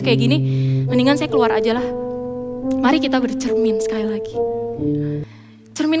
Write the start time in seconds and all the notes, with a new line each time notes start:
0.00 C3
0.88 B3
1.29 A3
1.76 B3
2.62 C4
3.45 A3
4.34 A#3
4.78 D3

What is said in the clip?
kayak gini. Mendingan saya keluar aja lah. Mari kita bercermin sekali lagi. Cermin